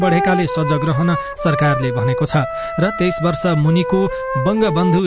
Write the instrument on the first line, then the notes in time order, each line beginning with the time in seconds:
flute
0.00 G4
0.45 B4
0.91 C#5
1.37 D5
1.80 B4
2.28 E5
3.64 B4
4.08 C5
4.54 A4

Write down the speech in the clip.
बढ़ेकाले सजग रहन सरकारले भनेको छ। र तेइस वर्ष मुनिको बंगबन्धु